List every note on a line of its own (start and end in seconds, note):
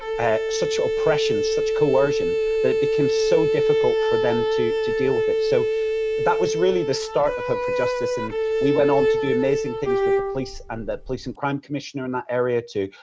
0.00 7.24 A4
7.26 8.29 B4
8.29 9.83 A4
9.83 10.35 G4